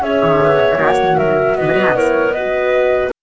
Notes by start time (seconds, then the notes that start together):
0.00 C#4 G#4 C#5 E5
0.42 B3
0.77 A#3 F#4 F#5
1.17 F#3 A#4 E5
1.55 B3 B4 D#5
1.93 E4 A#4 C#5
2.31 F#4 B4 D#5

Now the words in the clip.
а, разными вариациями.